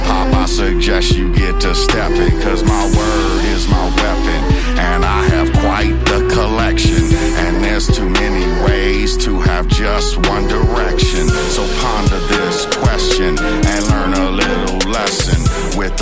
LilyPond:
\new Staff \with { instrumentName = "viola" } { \time 4/4 \tempo 4 = 130 c'4 f'2 g'4~ | g'8 f'8 e'2. | cis'2 b8 g'8 fis'8 e'8 | d'8 e'8 fis'4 e'2~ |
e'4 fis'2.~ | fis'4 gis'4 fis'2~ | fis'2 gis'2 | fis'4 dis'4 cis'4 b4 | }